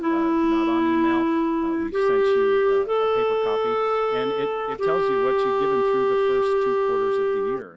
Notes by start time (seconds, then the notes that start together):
0.00 E4
1.91 G4
2.86 A4
4.78 G4